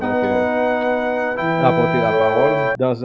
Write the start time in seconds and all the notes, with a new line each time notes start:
0.00 B3 D#4 B4 F#5
1.35 E3 E4 G5
2.07 A3 C#5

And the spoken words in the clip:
donc euh, apporter la parole. Dans